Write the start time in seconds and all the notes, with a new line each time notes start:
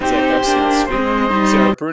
0.00 C4 D#4 G4 C5
0.44 A#3 D4
0.85 C4 C5 D#5
0.92 G#3
1.29 G3 D#4